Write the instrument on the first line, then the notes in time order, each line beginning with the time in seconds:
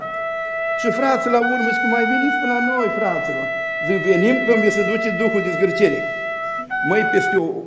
trumpet
0.00 E5
1.40 F#5
2.78 E5
6.69 F#5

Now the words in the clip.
Și frații la urmă, și că mai veniți până la noi, fraților. Zic, venim când vi se duce Duhul de zgârcire. Măi, peste o